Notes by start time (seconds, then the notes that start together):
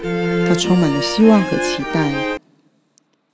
0.00 F3 F4 A4 F5
0.61 A#3 D5 A#5
1.19 C4 D#4 C5 G#5
1.49 D4 F4
1.78 D#4 G4 A#4 G5
2.10 G#4 C5